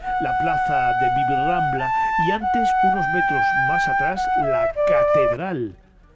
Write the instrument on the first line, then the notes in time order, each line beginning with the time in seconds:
flute
0.00 F#5
1.78 A5
2.40 F#5
2.94 G5
4.14 F#5
4.42 E5
4.75 D5